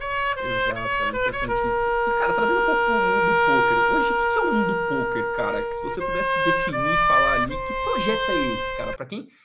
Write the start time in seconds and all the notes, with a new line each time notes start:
0.00 C#5
0.36 C5
0.75 C#5
1.12 B4
1.32 C#5
1.47 A#4
5.99 C5
6.72 D5
7.49 C5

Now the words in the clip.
Exato, cara, é importante isso. E, cara, trazendo um pouco para o mundo poker, hoje, o que, que é o mundo poker, cara? Que se você pudesse definir, falar ali, que projeto é esse, cara? Para quem.